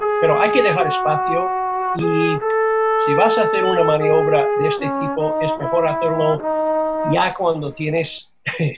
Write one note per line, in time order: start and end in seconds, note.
0.00 0.79 G#4
0.79 1.99 F#4
1.99 2.39 G#4
2.40 3.99 A4
3.99 4.78 G#4
4.78 5.18 C#4
5.18 5.58 D#4
5.58 6.38 E4
6.39 7.19 D#4